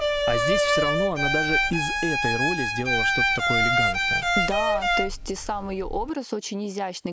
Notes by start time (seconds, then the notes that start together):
0.00 D5
1.16 G5
1.72 G#5
2.85 G5
3.38 F5
3.94 G5
4.22 F5
4.50 D#5
4.81 F5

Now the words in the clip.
А здесь все равно она даже из этой роли сделала что-то такое элегантное. Да, то есть и сам ее образ очень изящный.